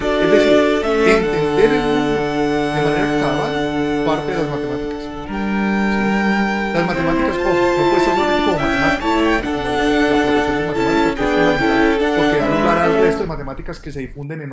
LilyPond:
<<
  \new Staff \with { instrumentName = "violin" } { \time 4/4 \tempo 4 = 145 d''2 e''4 fis''4~ | fis''1~ | fis''1~ | fis''8. g''2.~ g''16~ |
g''4.~ g''16 a''2~ a''16~ | a''8. g''4 a''8 g''8 fis''4~ fis''16~ | fis''2 a''4 g''4~ | g''4 fis''4 e''2 | }
  \new Staff \with { instrumentName = "violin" } { \time 4/4 a'1~ | a'1~ | a'1~ | a'8. ais'2.~ ais'16~ |
ais'8. c''2. d''16~ | d''8. e''4 cis''4 a'4~ a'16~ | a'2. gis'4 | a'2 b'4 a'4 | }
  \new Staff \with { instrumentName = "viola" } { \time 4/4 fis'2 cis'4 d'4~ | d'1~ | d'1~ | d'1~ |
d'8. e'4 f'2~ f'16~ | f'8. e'8 d'8 e'4 d'4~ d'16~ | d'2 e'4 d'4 | e'4 d'2 cis'4 | }
  \new Staff \with { instrumentName = "cello" } { \time 4/4 d'2 a4 d4~ | d1~ | d1~ | d8. g2.~ g16~ |
g8. c'4 f'4 e'4 d'16~ | d'8. cis'4 a4 d'4~ d'16~ | d'2 cis'4 b4 | cis'4 d'4 gis4 a4 | }
>>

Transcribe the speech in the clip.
Es decir, entender el mundo de manera cabal parte de las matemáticas. ¿Sí? Las matemáticas, ojo, no puede estar solamente como matemáticos, o sea, como la, profesión del matemático, que es fundamental porque da lugar al resto de matemáticas que se difunden en